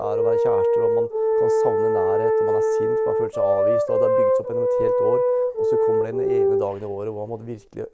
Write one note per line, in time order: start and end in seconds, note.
0.00 1.10 A#4
1.10 3.32 A4
3.33 3.87 D5
3.87 4.43 C5
4.43 5.55 B4
5.55 6.10 A4
6.11 6.66 G4